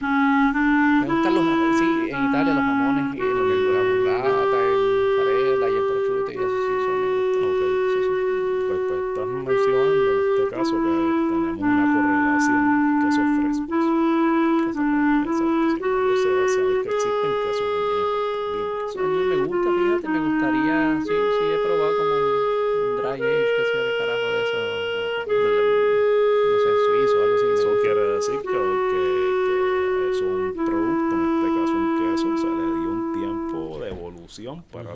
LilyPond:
\new Staff \with { instrumentName = "clarinet" } { \time 4/4 \tempo 4 = 57 cis'8 d'8 e'4 cis'4 fis'4 | g'2 fis'2~ | fis'4 g'4 e'4 d'4~ | d'4 e'4 d'8 e'8 fis'4 |
gis'2 fis'8 f'8 dis'4 | gis'2 ais'2 | gis'2. fis'4~ | fis'4 e'2. | }